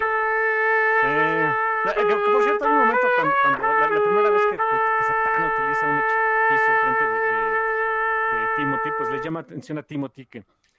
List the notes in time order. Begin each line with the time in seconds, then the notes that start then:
0.00 A4
1.96 G#4
2.63 A4
2.93 B4
3.23 C#5
3.61 A4
3.90 G#4
4.57 A4